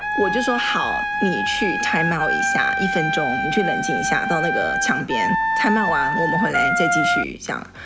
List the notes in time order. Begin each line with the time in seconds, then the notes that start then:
0.00 G#5
2.18 G5
5.08 A5
6.53 F5